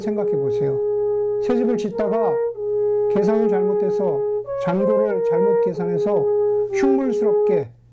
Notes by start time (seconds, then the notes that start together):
0.00 G#4
1.91 A#4
2.54 G#4
4.44 C#5
4.77 C5
5.09 A#4
5.73 G#4
6.68 G4
7.02 G#4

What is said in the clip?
생각해 보세요. 새 집을 짓다가 계산을 잘못해서 잔고를 잘못 계산해서 흉물스럽게